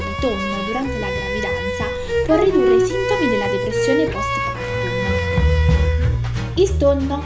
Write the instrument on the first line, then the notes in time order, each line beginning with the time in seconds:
viola
0.00 C#5
0.83 B4
2.07 A#4
2.29 G#4
2.50 F#4
2.89 B4
3.70 A#4
4.14 C#5
4.55 B4